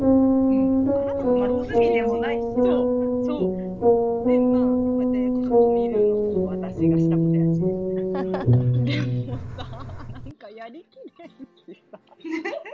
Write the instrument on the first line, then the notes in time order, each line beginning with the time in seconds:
tuba
0.00 C4
0.86 C#4
1.23 B3
1.73 A#3
2.55 B3
3.38 F#3
3.81 A#3
4.24 B3
5.50 A#3
5.91 G#3
6.33 F#3
6.77 E3
7.59 F#3
8.46 B2